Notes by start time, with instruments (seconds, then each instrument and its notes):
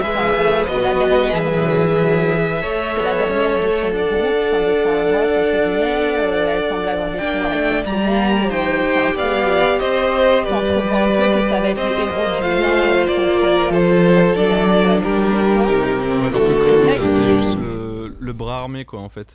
0.00 cello G#3, viola G#4, violin B4 E5
0.34 cello A3
0.66 cello B3, viola F#4, violin D#5
1.32 cello E3, viola G#4, violin E5
2.61 cello A3, viola A4, violin C#5
2.97 cello B3
3.28 cello C#4
3.59 cello A3
3.92 cello D4, violin D5 F#5
7.17 cello A#3, viola D4, violin G5
7.51 cello A3
7.85 cello G3, viola G4, violin A#5
8.49 cello D#4, violin C5 G5
9.15 cello B3, violin D5 F5
9.79 cello C4, violin C5 D#5
10.44 cello G3, violin B4 D5
11.76 cello C4, violin C5 D#5
12.10 cello A#3
12.41 cello A3, viola F4, violin F5
13.07 cello A#3, violin D5
13.39 violin A#4
13.69 cello F3, violin A4 C5
14.35 cello F#3, viola D4, violin D5
15.02 cello G3, violin G4 A#4
15.67 cello C3, viola D#4
16.00 viola C4
16.31 cello D3, viola A3, violin F#4 A4
16.64 viola A#3
16.80 viola C4
16.97 cello G2, viola A#3, violin D4 G4